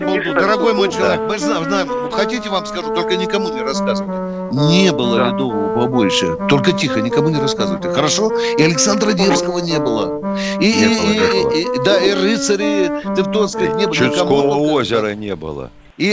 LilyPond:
\new Staff \with { instrumentName = "bassoon" } { \time 4/4 \tempo 4 = 129 d'8 cis'8 b4 a4 d'8 cis'8 | b8 a8 gis4 a2 | g8. fis4 d4 g4 a16~ | a8. b4 g4 c'8 ais8 a16~ |
a16 g8 f4 ais4 c'4 f16~ | f8. d4~ d16 g4 a4 | ais4 b4 cis'4 d'4 | g4 a4 d2 | }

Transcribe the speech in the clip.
болту. Дорогой мой человек, да. мы знаем, знаем. Хотите, вам скажу, только никому не рассказывайте. Не было да. ледового побоища. Только тихо, никому не рассказывайте. Хорошо? И Александра Невского не было. И, не и, было, и, не было. И, да, и рыцари Тевтонских не было. Чудского озера не было. И